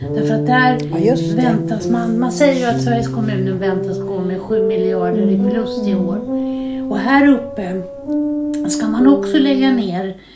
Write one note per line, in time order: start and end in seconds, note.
0.00 0.89 D3
0.89 1.79 E3
1.80 2.68 F3
2.68 3.57 C3
3.57 4.46 G3
4.48 5.37 A3
5.39 6.26 B3
6.26 7.16 C4
7.16 8.06 C#4
8.06 8.96 D4
8.98 9.86 G3